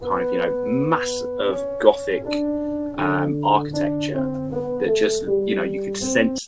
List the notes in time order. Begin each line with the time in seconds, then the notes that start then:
0.01 B3
1.48 C#4
2.25 D4
2.97 D3
3.73 D4
4.13 C4
4.52 B3
4.85 A3
5.25 G3
6.01 C4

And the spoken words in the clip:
kind of you know mass of gothic um, architecture that just you know you could sense